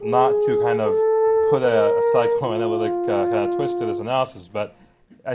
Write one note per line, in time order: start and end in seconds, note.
0.00 0.81 G#4
0.81 1.61 A4
1.61 2.43 A#4
2.44 4.08 F4